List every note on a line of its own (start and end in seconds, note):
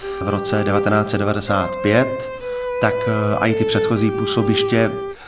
0.01 1.45 G4
1.46 2.40 C5
2.40 3.47 B4
3.47 3.95 A4
3.95 5.15 G4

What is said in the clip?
v roce 1995, tak eh, i ty předchozí působiště